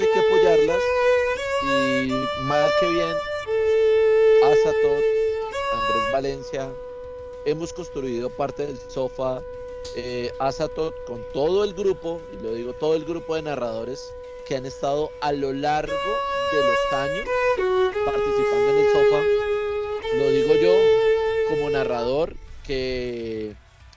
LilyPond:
\new Staff \with { instrumentName = "violin" } { \time 4/4 \tempo 4 = 87 a'4 b'4 cis''4 d''4~ | d''4 a'2. | cis''4 b'2.~ | b'1~ |
b'1~ | b'2. cis''4~ | cis''4 b'8 fis'8 gis'2~ | gis'4 a'2. | }